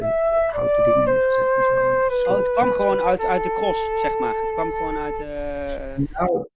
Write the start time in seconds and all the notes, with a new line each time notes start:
0.00 E5
0.53 D5
1.06 C5
2.09 B4
3.18 A4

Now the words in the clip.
eh, houten dingen neergezet en zo. oh, het kwam gewoon uit, uit de cross, zeg maar. Het kwam gewoon uit. Uh... Nou,